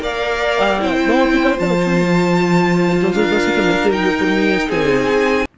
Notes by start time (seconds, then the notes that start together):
0.00 A#3 A#4 D5 F5
0.79 C4 E4 C5 G5
1.55 F3 F4 A5
3.12 D4 A#4 F5
3.90 D#4 G5
4.68 C4 G#4 G#5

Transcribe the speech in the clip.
Ah, no, tú cábate la chuli. Entonces, básicamente, yo por mí, este...